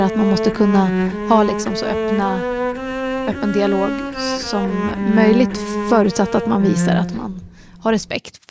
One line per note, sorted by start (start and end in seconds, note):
0.00 0.55 A3
0.56 0.83 G#3
0.83 1.10 F#3
1.11 1.66 G#3
1.68 2.22 A3
2.22 2.75 B3
2.75 3.31 C4
3.34 4.13 C#4
4.13 4.41 C4
4.41 4.68 A#3
4.68 4.94 G#3
4.94 5.49 G3
5.53 6.05 G#3
6.05 6.59 A#3
6.59 7.14 F3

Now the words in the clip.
att man måste kunna ha liksom så öppna, öppen dialog som möjligt, förutsatt att man visar att man har respekt